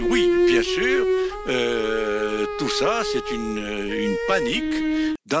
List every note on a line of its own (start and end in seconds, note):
0.00 0.64 F4
0.64 1.28 F#4
1.29 3.87 G#4
3.88 4.52 A#4
4.54 5.16 D#4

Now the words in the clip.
oui, bien sûr, euh, tout ça c'est une, une panique dans